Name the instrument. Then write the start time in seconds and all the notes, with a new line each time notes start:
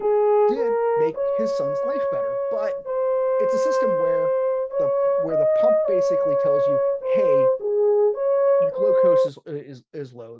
horn
0.00 G#4
0.56 A#4
1.14 C#5
2.85 C5
4.70 C#5
5.29 D#5
5.84 C#5
7.01 C5
7.59 G#4
8.14 C#5
8.72 C5